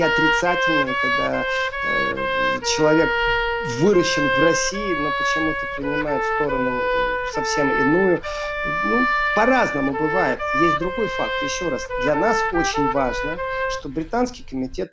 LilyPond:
\new Staff \with { instrumentName = "oboe" } { \time 4/4 \tempo 4 = 139 ais'4 c''4 cis''4 c''4 | cis''4 c''4 ais'2~ | ais'4 c''2 cis''4~ | cis''4. b'8 a'4 b'4~ |
b'4 a'2 d''4~ | d''2. a'4 | d''4 c''2~ c''8 b'8 | a'4 g'8 a'8 b'4 c''4 | }